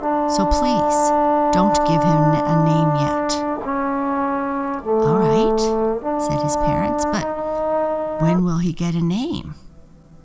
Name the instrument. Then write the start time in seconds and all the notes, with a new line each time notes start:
trombone
0.00 D4
3.64 C#4
4.82 A3
6.01 D4
7.19 D#4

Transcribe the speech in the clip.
so please don't give him a name yet. All right, said his parents, but when will he get a name?